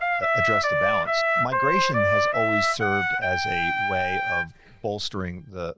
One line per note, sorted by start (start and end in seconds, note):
0.00 0.21 F5
0.21 0.63 E5
0.63 1.06 D5
1.06 1.48 E5
1.51 1.93 C5
1.93 2.33 D5
2.33 2.76 E5
2.79 3.21 F#5
3.21 4.50 G5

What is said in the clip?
uh, address the balance. Migration has always served as a way of bolstering the,